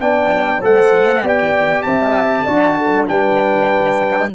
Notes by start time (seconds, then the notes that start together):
0.00 B3 D4 D5 G5
0.61 A3 A4 C5 F#5
1.22 B3 G4 D5 G5
1.82 C4 E5 A5
2.44 D4 F#4 D5
2.77 A4
3.07 G3 D4 B4 G5